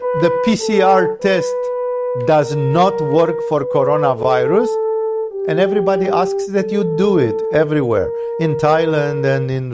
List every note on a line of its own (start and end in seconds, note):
0.00 0.57 B4
0.59 1.18 A4
1.19 2.37 B4
2.37 3.56 A#4
3.56 4.15 B4
4.15 5.30 A4
5.30 6.49 G4
6.55 7.74 A4
7.76 9.52 A#4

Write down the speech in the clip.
the PCR test does not work for coronavirus, and everybody asks that you do it everywhere. In Thailand and in